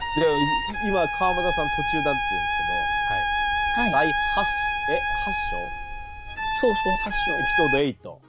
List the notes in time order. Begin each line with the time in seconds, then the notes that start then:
0.00 A#5
0.73 G#5
6.36 A5
7.09 G#5